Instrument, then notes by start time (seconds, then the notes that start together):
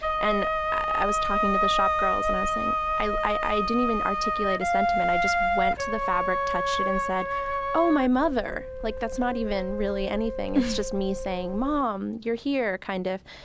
flute
0.01 D#5
4.59 F5
5.77 C#5
8.07 C5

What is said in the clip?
And I, was talking to the shop girls and I was saying, I, I, I didn't even articulate a sentiment. I just went to the fabric, touched it, and said, Oh, my mother. Like, that's not even really anything. It's just me saying, Mom, you're here, kind of.